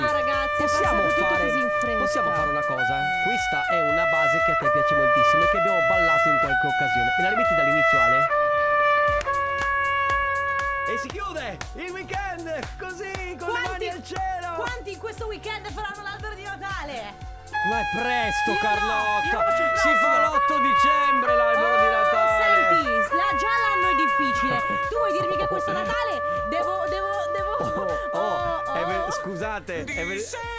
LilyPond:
\new Staff \with { instrumentName = "trumpet" } { \time 4/4 \tempo 4 = 65 d''2. fis''4 | e''4 d''4 e''4 fis''4 | e''4 d''4 cis''2 | fis''1~ |
fis''2. gis''4~ | gis''4 e''4 cis''4 d''4 | e''8. d''16 cis''2 d''4~ | d''1 | }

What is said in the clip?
Ah, ragazzi, è possiamo fare, così in fretta. Possiamo fare una cosa? Questa è una base che a te piace moltissimo e che abbiamo ballato in qualche occasione. Me la rimetti dall'inizio, Ale? E si chiude il weekend così con le Quanti- mani al cielo. Quanti in questo weekend faranno l'albero di Natale? Ma è presto, Io no, Carlotta. il si fa prossimo. l'8 dicembre l'albero di Oh, Natale. Senti, la- già l'anno è difficile. Tu vuoi dirmi che questo Natale devo. devo. devo. Oh, oh, è ve- scusate, è ve-